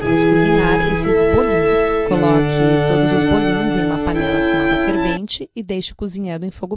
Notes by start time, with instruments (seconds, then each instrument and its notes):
0.00 tuba E3, viola E4, violin G#4 G#5
1.04 tuba A3, violin A4 E5
2.08 tuba D3, viola D4, violin F#5
3.14 tuba D4
4.13 tuba C#4, viola E4, violin G5
4.95 violin A5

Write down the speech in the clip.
Vamos cozinhar esses bolinhos. Coloque todos os bolinhos em uma panela com água fervente e deixe cozinhando em fogo